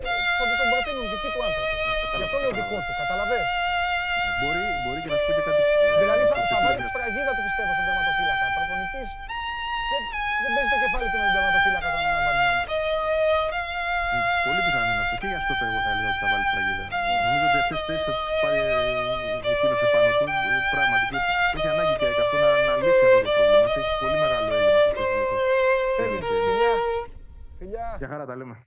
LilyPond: \new Staff \with { instrumentName = "violin" } { \time 4/4 \tempo 4 = 71 f''4 dis''2 f''4~ | f''2 d''4. f''8 | g''2. ais''4 | gis''4 g''4 f''4 dis''4 |
f''2 g''2 | f''4 dis''2 d''4 | g''4 f''8 dis''8 d''4 c''8 d''8 | dis''4 d''8 c''4. ais'4 | }